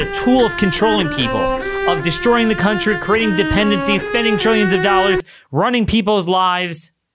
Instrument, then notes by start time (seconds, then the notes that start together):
cello
0.00 G4
0.40 F4
0.80 D#4
1.01 D4
1.22 C4
1.60 G4
1.99 F4
3.20 D#4
3.59 C#4
4.00 G#4
4.40 F#4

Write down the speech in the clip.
a, tool of controlling people, of destroying the country, creating dependencies, spending trillions of dollars, running people's lives,